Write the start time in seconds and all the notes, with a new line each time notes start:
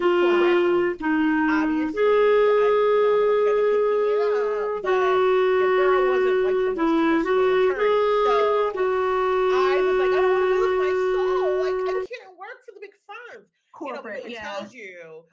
0.00 F4
1.00 D#4
1.93 G#4
4.83 F#4
6.75 E4
7.24 F#4
7.76 G#4
8.74 F#4